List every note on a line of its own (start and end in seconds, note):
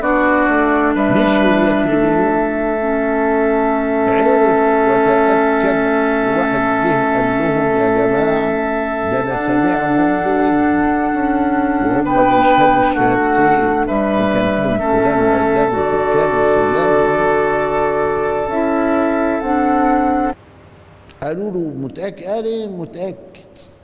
0.00 0.46 B3
0.00 2.77 D4
0.00 0.94 F#4
0.00 0.94 D5
0.48 0.95 A3
0.94 1.87 G3
0.94 1.87 B4
0.94 9.27 E5
1.87 9.27 A3
1.87 12.03 A4
2.80 9.26 C#4
9.27 11.12 D4
9.27 14.80 D4
9.27 12.04 F#5
11.13 12.03 C#4
12.03 12.95 B3
12.03 12.94 B4
12.03 12.93 G5
12.93 13.87 A3
12.93 13.86 F#4
12.93 13.85 F#5
13.87 14.77 G3
13.87 14.79 B4
13.87 15.71 E5
14.77 15.70 A3
14.77 15.70 C#4
14.77 20.33 A4
15.70 18.47 D3
15.70 18.47 F#4
15.70 18.48 D5
18.47 19.39 C#4
18.47 19.42 E4
18.47 19.40 E5
19.40 20.33 C4
19.40 20.33 D4
19.40 20.32 F#5